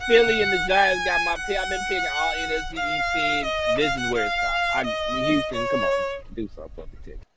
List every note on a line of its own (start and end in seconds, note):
0.00 0.69 F#5
0.69 1.35 G#5
1.35 2.73 F#5
2.76 3.43 F5
3.43 3.77 D#5
3.81 3.97 F5
3.97 4.14 F#5
4.14 4.83 F5
4.83 5.52 D#5
5.53 6.22 C#5